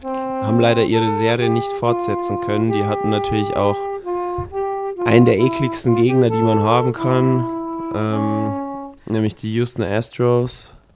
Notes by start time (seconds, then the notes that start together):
0.00 C4
0.90 A4
1.36 G4
1.80 F4
2.65 G4
4.01 F4
4.50 G4
4.94 F4
5.34 E4
5.82 F4
6.05 G4
6.26 A4
6.93 E4
8.06 C#4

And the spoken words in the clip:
haben leider ihre Serie nicht fortsetzen können. Die hatten natürlich auch einen der ekligsten Gegner, die man haben kann, ähm, nämlich die Houston Astros.